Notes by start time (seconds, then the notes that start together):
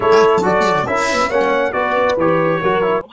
0.00 A3 E4 A4 C#5
0.42 F#3 F#4 D5
0.86 C#4 E4 A#4 E5
1.10 B4
1.28 A#3 C#4 C#5 F#5
1.72 B3 F#4 B4 D5
2.16 E3 G4 C#5
2.60 F#3 F#4 A#4
2.82 E4